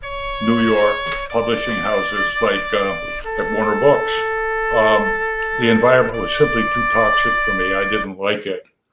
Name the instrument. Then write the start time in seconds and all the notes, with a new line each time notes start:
oboe
0.02 C#5
1.29 D5
3.24 A4
6.12 D5